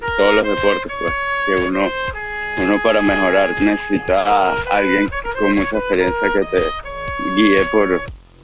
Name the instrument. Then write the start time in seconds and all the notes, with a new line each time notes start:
oboe
0.01 A#4
0.43 C5
0.88 C#5
1.72 C5
2.13 G#4
4.27 A#4
4.65 B4
5.11 C#5
5.24 A#4
5.34 C5
5.54 C#5
5.73 B4
5.98 A#4
6.40 D#5
6.84 C#5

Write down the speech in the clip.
todos los deportes, pues, que uno, uno para mejorar necesita a alguien con mucha experiencia que te guíe por